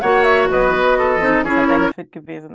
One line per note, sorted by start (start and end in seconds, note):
0.00 0.49 A#3
0.00 1.20 F#4
0.00 0.48 C#5
0.00 0.23 F#5
0.23 0.47 E5
0.50 1.20 B3
0.50 0.98 B4
0.50 1.44 D#5
0.98 1.44 A4
1.20 1.43 C4
1.20 1.44 D#4
1.43 1.90 C#4
1.43 1.92 E4
1.43 1.67 G#4
1.43 1.92 C#5
1.67 1.91 A#4